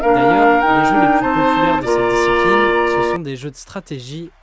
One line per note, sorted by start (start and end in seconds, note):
0.00 0.62 A#3
0.00 0.63 D4
0.00 1.22 A#4
0.00 0.60 F5
0.60 0.92 D#4
0.60 1.83 D#4
0.60 1.20 G5
0.92 1.22 D4
1.20 1.83 C4
1.20 1.82 C5
1.20 1.81 A5
1.82 3.16 A#3
1.82 3.16 F4
1.82 3.16 D5
1.82 3.16 A#5